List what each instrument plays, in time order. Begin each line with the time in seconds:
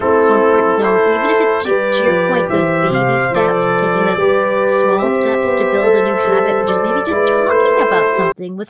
0.00 tuba A3, trombone C4, horn E4, trumpet A4
0.81 trombone E4, horn A4, trumpet C5
1.64 tuba G3, trombone G4, horn B4, trumpet D5
2.06 tuba F3
2.49 tuba E3, horn C5, trumpet E5
2.89 tuba C3, trumpet F5
3.30 tuba F3, trombone A4, trumpet D5
4.16 tuba G3, trombone G4, horn B4
4.98 tuba C4, horn C5, trumpet E5
5.44 tuba B3
5.82 tuba A3, trombone A4
6.25 tuba G3
6.66 tuba F#3, trumpet D5
7.09 tuba G#3, trombone E4, horn B4
7.48 tuba A3, trumpet C5
7.90 horn A4
8.13 horn G4